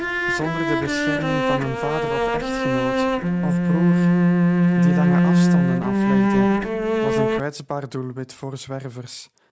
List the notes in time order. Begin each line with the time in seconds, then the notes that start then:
0.00 F4
0.44 E4
0.85 D4
1.21 C4
1.62 A#3
2.40 C4
3.21 F3
5.82 G3
6.63 A3